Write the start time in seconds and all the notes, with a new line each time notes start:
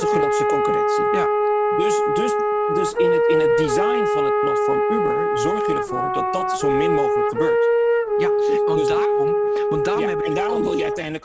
0.00 G#4
2.95 A#4
3.67 G#4
5.87 F#4
6.60 G#4
7.34 A#4
8.07 G#4